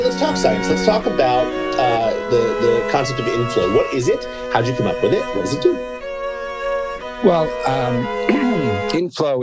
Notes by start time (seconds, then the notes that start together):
0.00 F#3 C#4 A#4 F#5
0.99 B3 D#4 F#4 D#5
1.50 A#3 C#5
2.00 G#3 G#4 B4 E5
2.98 A#3 F#4 C#5
4.01 B3 B4 D#5
5.99 A#3 C#5
7.00 B3 B4 D#5
7.49 A#3
7.99 G#3 G#4 F5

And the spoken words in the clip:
let's talk science. Let's talk about uh, the the concept of inflow. What is it? How'd you come up with it? What does it do? Well um, inflow